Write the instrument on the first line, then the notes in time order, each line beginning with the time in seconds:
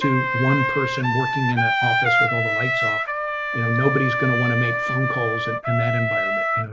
trumpet
0.00 C5
1.03 A5
1.56 G5
2.05 F5
2.28 E5
3.07 D5
5.63 E5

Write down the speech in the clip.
to one person working in an office with all the lights off. You know, nobody's going to want to make phone calls in, in that environment. You know,